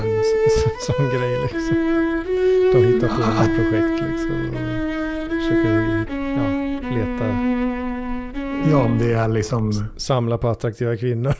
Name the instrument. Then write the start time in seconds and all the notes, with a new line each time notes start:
viola
0.00 A4
0.74 B4
1.52 E4
2.25 F#4
3.00 E4
4.53 D#4
5.29 E4
6.08 C#4
6.81 B3
8.33 C#4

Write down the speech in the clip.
en sån grej liksom. De hittar på ah. ett projekt liksom och försöker ja, leta. Ja, om det är liksom. Samla på attraktiva kvinnor.